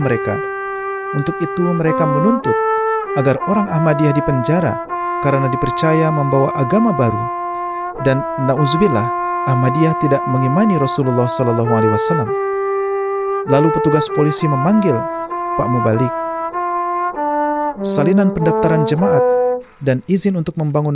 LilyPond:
\new Staff \with { instrumentName = "trombone" } { \time 4/4 \tempo 4 = 98 g'2. c'4 | a'4 g'8 f'8 e'2 | f'1~ | f'4 e'4 f'2~ |
f'2 e'4 a'4 | g'2 a'4 g'8 f'8 | e'4 f'4 e'4 f'4 | d'4 g4 a4 b4 | }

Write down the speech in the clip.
mereka. Untuk itu mereka menuntut agar orang Ahmadiyah dipenjara karena dipercaya membawa agama baru dan nauzubillah Ahmadiyah tidak mengimani Rasulullah Wasallam. Lalu petugas polisi memanggil Pak Mubalik. Salinan pendaftaran jemaat dan izin untuk membangun